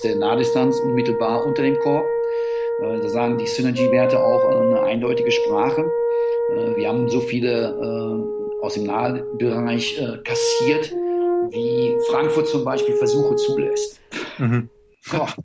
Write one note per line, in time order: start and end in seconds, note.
0.00 3.75 A#4
3.75 4.96 C5
5.01 7.40 A#4
7.40 10.26 G#4
10.26 10.87 A#4
10.90 11.51 F4
11.53 12.69 A#4
12.69 13.91 G#4